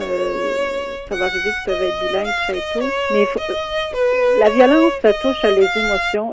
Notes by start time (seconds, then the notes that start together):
0.00 C#5
1.11 F#5
1.68 D#5
2.24 F5
2.53 D#5
2.80 C#5
3.37 D#5
3.93 B4
4.44 C#5
5.06 D#5
5.60 F5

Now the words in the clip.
euh, ça va arriver qu'ils peuvent être bilingues très tôt, mais euh, la violence ça touche à les émotions,